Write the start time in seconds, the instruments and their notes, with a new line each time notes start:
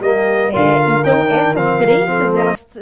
0.00 tuba G3, trombone A#3, horn G4, trumpet D#5
0.49 tuba D3, trombone F4, horn A#4
0.55 trumpet F5
1.04 tuba D#3, trombone D#4, trumpet G5
1.29 trombone D4
1.54 tuba F3, trombone C4, trumpet F5
1.84 trombone A#3
2.06 trombone C4, horn A4
2.35 trumpet D#5